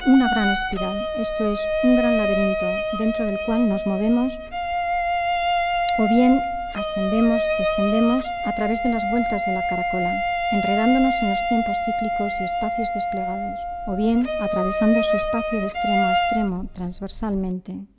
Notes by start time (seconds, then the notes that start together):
0.00 F#5
0.75 D#5
4.50 F5
6.75 D#5
8.23 F5
14.24 D#5
15.73 F5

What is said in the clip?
una gran espiral, esto es, un gran laberinto dentro del cual nos movemos o bien ascendemos, descendemos a través de las vueltas de la caracola, enredándonos en los tiempos cíclicos y espacios desplegados, o bien atravesando su espacio de extremo a extremo transversalmente,